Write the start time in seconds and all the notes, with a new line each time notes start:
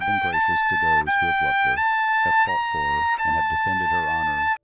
0.00 G5
0.32 A5
1.06 G5
1.76 A5
2.47 A#5
3.18 A5